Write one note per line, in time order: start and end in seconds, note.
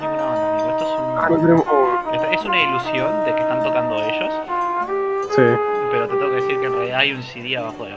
0.00 1.62 D#4
1.65 2.04 F4
2.04 2.45 D#4
2.47 2.84 F4
2.84 4.46 D#4
4.47 4.87 F4
4.87 5.28 G4
5.29 6.09 G#4
6.09 6.90 G4